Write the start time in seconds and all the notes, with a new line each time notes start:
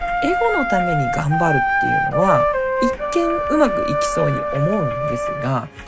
0.00 F5
1.29 G5
2.12 D5
2.52 C5
2.99 D5